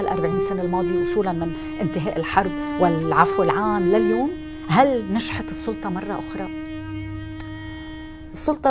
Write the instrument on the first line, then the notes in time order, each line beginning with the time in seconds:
viola
0.00 G4
0.59 F4
1.20 D#4
2.42 D4
3.01 G4
3.62 F4
4.26 D#4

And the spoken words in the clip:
الأربعين سنة الماضية وصولا من انتهاء الحرب والعفو العام لليوم. هل نجحت السلطة مرة أخرى؟ السلطة